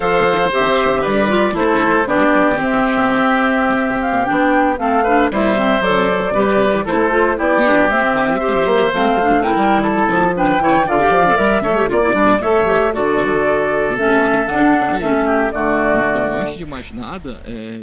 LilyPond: <<
  \new Staff \with { instrumentName = "flute" } { \time 4/4 \tempo 4 = 116 f''4 e''4 d''4 c''4 | d''4 e''2~ e''8. f''16~ | f''16 g''4 f''4 e''4 d''8.~ | d''4~ d''16 c''4 d''4 e''8.~ |
e''4~ e''16 f''4 g''8. a''4 | g''4 f''4 e''4 d''4 | e''4 d''2 e''4 | fis''4 e''4 d''2 | }
  \new Staff \with { instrumentName = "oboe" } { \time 4/4 c''2 b'4 a'4 | g'1~ | g'4~ g'16 a'8 b'8 c''4.~ c''16~ | c''16 b'4 a'4 g'4.~ g'16~ |
g'16 c''2 ais'8. a'4 | b'8 cis''8 d''4. cis''8 d''4 | cis''4 a'2.~ | a'4. g'8 fis'2 | }
  \new Staff \with { instrumentName = "clarinet" } { \time 4/4 a'4 g'4. f'8 e'4 | d'4 c'2.~ | c'16 d'4 c'8 d'8 e'8 c'8 a'8.~ | a'16 g'4 e'8 f'8 e'8 d'8 c'8.~ |
c'16 g'4 c'8 d'8 e'4.~ e'16 | d'8 e'8 f'16 g'8 a'16 ais'8 a'16 g'16 f'16 e'16 d'8 | a'8 g'8 fis'2 cis'4 | d'4 cis'4 a2 | }
  \new Staff \with { instrumentName = "bassoon" } { \time 4/4 f4 c'4 g4 a4 | b4 c'2.~ | c'16 b4 a4 g4 fis8.~ | fis16 g4 a4 b4 c'8.~ |
c'8. ais8 a4~ a16 g4 f8~ | f8 e8 d8 f8 g8 a8 ais8 g8 | a4 d2 a4 | d'4 a4 d2 | }
>>